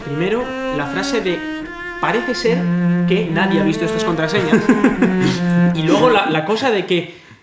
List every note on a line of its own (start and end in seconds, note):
0.00 0.40 A#3
0.42 0.82 C4
0.82 1.23 C#4
1.23 1.64 D#4
1.66 2.45 F4
2.45 3.27 F3
3.31 3.72 G3
3.72 4.12 A3
4.12 4.54 A#3
4.54 4.95 G#3
4.97 5.34 F#3
5.34 5.75 F3
5.75 6.16 D#3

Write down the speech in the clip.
Primero, la frase de parece ser que nadie ha visto estas contraseñas. y luego la, la cosa de que